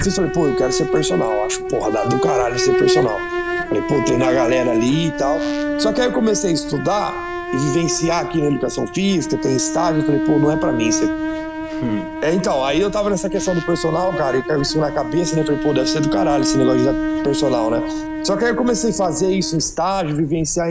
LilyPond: \new Staff \with { instrumentName = "cello" } { \time 4/4 \tempo 4 = 98 fis'2. g'4 | fis'4 f'4 e'2 | d'2. f'4~ | f'2. dis'4~ |
dis'1~ | dis'2 f'2 | dis'1~ | dis'1 | }